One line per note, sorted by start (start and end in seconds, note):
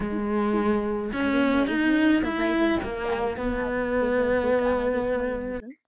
0.00 1.11 G#3
1.12 1.66 C#4
1.66 2.23 D#4
2.23 2.79 E4
2.82 3.36 A#3
3.36 5.60 B3